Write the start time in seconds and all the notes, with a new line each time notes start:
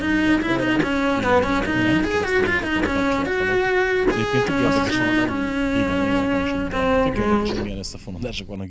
0.00 D#4
0.41 E4
0.59 D#4
0.82 C#4
1.23 B3
1.43 C#4
1.65 D#4
2.04 G#4
2.24 F#4
2.46 F4
2.63 D#4
2.86 C#4
3.25 F#4
4.10 G#4
4.47 C#4
4.89 D#4
5.28 C#4
6.71 C4
7.15 G#3